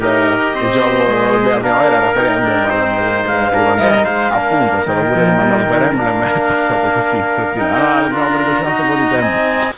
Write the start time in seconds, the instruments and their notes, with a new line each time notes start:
0.00 cello D#4, trombone G4, trumpet A#4, clarinet D#5
0.53 cello C4, trumpet C5
1.06 cello G#3, trombone G#4
1.61 cello A#3, trombone D4, trumpet A#4, clarinet F5
2.15 cello D#4, trombone D#4, clarinet G5
2.42 cello D4
2.69 cello C4, trumpet C5
2.97 cello A#3
3.25 cello G#3, clarinet F5
3.52 cello A#3, trombone D4, trumpet A#4
3.77 cello G3, trombone D#4, clarinet D#5
4.04 cello G#3, trumpet C5, clarinet F5
4.32 cello A#3, trombone D4, trumpet A#4
4.86 cello D#3, trombone D#4, clarinet G5
5.14 cello F3
5.38 cello G3
5.64 cello D#3
5.94 cello A#3, trombone D4, clarinet F5
7.55 trombone D#4, cello D#4, clarinet G5
8.10 cello D4, trombone F4, clarinet A#5
8.64 cello D#4, trombone F#4, trumpet D#5
9.18 cello C4, trombone D#4, clarinet G#5